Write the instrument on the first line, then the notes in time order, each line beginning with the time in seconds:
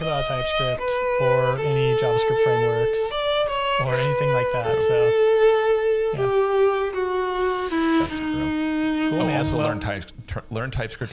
violin
0.00 D#5
0.78 B4
1.56 A4
3.10 D5
3.48 C#5
3.86 B4
4.63 A4
6.16 G4
6.93 F#4
7.70 E4
8.08 D#4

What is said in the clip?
about typescript or any javascript frameworks or anything like that true. so yeah That's true. cool oh, man also Well, learn type, tr- learn TypeScript